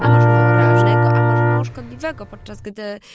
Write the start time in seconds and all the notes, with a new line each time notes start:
0.00 A#2 D4 F4 A#4